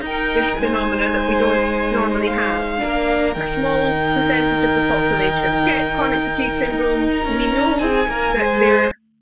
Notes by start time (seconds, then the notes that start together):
0.00 D#4 A#4 G5
0.55 G#3 G#5
0.61 C5
2.25 F5
2.78 A#3 D4 A#4
3.33 D#3 D#4 G5
6.70 D#4
7.12 A#5
7.24 C#4
7.78 C4 G#4 G#5
8.08 A#3 A#4
8.35 G#3 G#4 C5